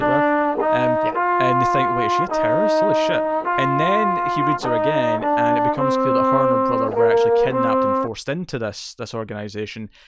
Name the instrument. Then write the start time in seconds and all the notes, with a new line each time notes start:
trombone
0.00 D4
0.60 D#4
1.14 F4
2.29 D#4
3.45 F4
4.65 D#4
5.21 D4
5.76 C4
6.92 A#3
7.50 C4